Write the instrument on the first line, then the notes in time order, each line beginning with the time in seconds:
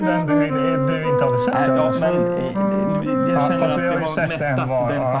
bassoon
0.00 D#4
0.26 D4
0.48 C4
1.02 B3
1.50 C4
2.02 F3
2.53 G3
3.04 C4